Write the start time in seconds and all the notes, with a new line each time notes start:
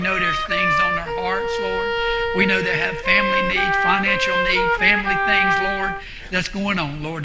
0.00 D#5
0.49 D5
1.05 A#4
3.03 C5
3.55 G4
4.05 C5
4.54 A#4
4.78 G#4
5.04 G4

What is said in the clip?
know there's things on their hearts, Lord. We know they have family needs, financial need, family things, Lord, that's going on, Lord,